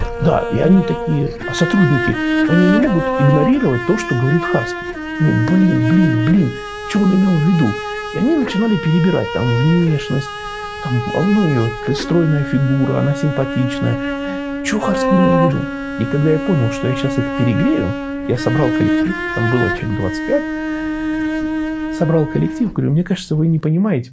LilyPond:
\new Staff \with { instrumentName = "cello" } { \time 4/4 \tempo 4 = 85 ais2 f'4 dis'8 d'8 | c'4 f'2 dis'4~ | dis'4 gis'2. | ais'2 gis'2~ |
gis'4 cis'2.~ | cis'4 c'4 cis'2~ | cis'2 dis'4 f'4 | dis'1 | }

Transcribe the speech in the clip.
Такой. Да, и они такие, а сотрудники, они не могут игнорировать то, что говорит Харский. Они, блин, блин, блин, что он имел в виду? И они начинали перебирать там внешность, там, ну, у нее стройная фигура, она симпатичная. Что Харский имел в виду? И когда я понял, что я сейчас их перегрею, я собрал коллектив, там было человек 25, собрал коллектив, говорю, мне кажется, вы не понимаете,